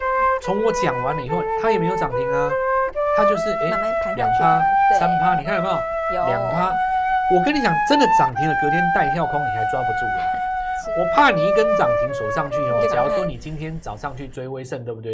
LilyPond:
\new Staff \with { instrumentName = "flute" } { \time 4/4 \tempo 4 = 144 c''4 b'2 a'4~ | a'4 b'4 c''4 d''4 | e''2 fis''4 g''4 | fis''4 e''2. |
fis''2 gis''4 a''4 | g''2 fis''2~ | fis''2 e''4 d''4~ | d''4 cis''4 d''2 | }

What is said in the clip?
从我讲完了以后，它也没有涨停啊，它就是哎，两趴、三趴，你看有没有？有两趴。我跟你讲，真的涨停了，隔天带跳空，你还抓不住了。我怕你一根涨停锁上去哦。假如说你今天早上去追威盛，对不对？